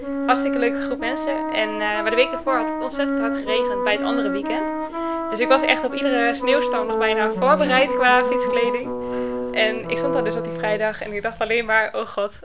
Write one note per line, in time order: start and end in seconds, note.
0.00 0.98 C#4
0.98 1.93 D#4
1.93 2.42 E4
2.45 2.91 D#4
2.91 3.40 C#4
3.45 3.92 B3
3.92 4.41 C#4
4.41 4.90 D#4
4.91 5.40 E4
5.40 5.87 D#4
5.87 6.37 C#4
6.39 6.85 B3
6.85 7.34 A3
7.34 7.83 F#3
7.84 8.82 B3
8.82 9.80 B2
9.82 10.81 E3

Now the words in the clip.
Hartstikke leuke groep mensen. En, uh, maar de week ervoor had het ontzettend hard geregend bij het andere weekend. Dus ik was echt op iedere sneeuwstorm nog bijna voorbereid qua fietskleding. En ik stond daar dus op die vrijdag en ik dacht alleen maar, oh god,